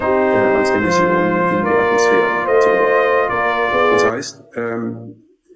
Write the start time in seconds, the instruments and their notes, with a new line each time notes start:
0.00 tuba C4, trombone D#4, horn G4, trumpet C5
0.82 tuba F3, trombone F4, horn C5
1.63 tuba A#3, horn A#4, trumpet D5
2.45 tuba A3, horn C5, trumpet D#5
3.29 tuba A#3, horn A#4, trumpet D5
3.71 tuba B3, horn G#4